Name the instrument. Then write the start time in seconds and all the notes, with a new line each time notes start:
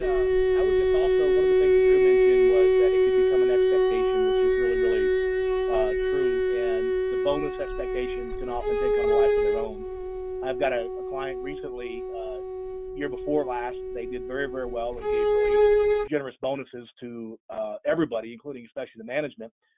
viola
0.01 F#4
8.61 G#4
9.64 F#4
15.00 G#4